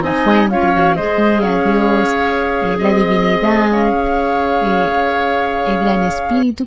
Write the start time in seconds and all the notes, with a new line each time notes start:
0.00 C4 D#4 D#5 G#5
0.47 C#4 F4 C#5 F5
0.73 F#4
0.95 G#3 G#4 C5 D#5
1.40 C#4 C#5 F5
2.78 C4 D#5
3.69 C#4 C#5 F5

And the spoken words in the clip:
la fuente, la energía, Dios, eh, la divinidad, eh, el gran espíritu,